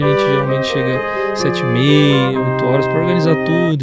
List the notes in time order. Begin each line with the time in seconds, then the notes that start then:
0.00 G3 G4 B4 D5
0.44 C4 C5 D#5
0.68 A#3
0.92 G#3 G#4
1.13 G3
1.38 F3 D5
1.86 G3 G4 B4
2.11 F4
2.32 C3 D#4 G4 C5
3.22 C4 D#5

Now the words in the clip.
gente geralmente chega sete e meia, oito horas para organizar tudo